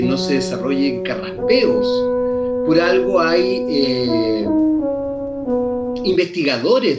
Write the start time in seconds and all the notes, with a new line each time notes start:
0.00 F#3
1.37 B3
4.07 E4
4.44 D#4
4.78 C#4
5.45 B3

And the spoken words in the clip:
no se desarrollen carraspeos. Por algo hay eh, investigadores